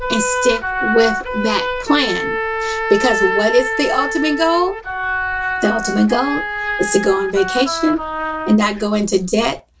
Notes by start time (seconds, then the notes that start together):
0.00 B4
0.61 F#4
1.24 B4
1.85 A4
4.84 F#4
6.08 G#4
7.34 F#4
7.64 E4
7.97 D#4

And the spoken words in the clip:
and stick with that plan. Because what is the ultimate goal? The ultimate goal is to go on vacation and not go into debt